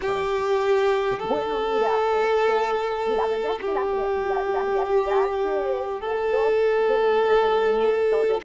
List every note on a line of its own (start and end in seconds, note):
0.01 1.19 G4
1.19 3.59 A4
3.61 6.00 G4
6.00 8.40 A4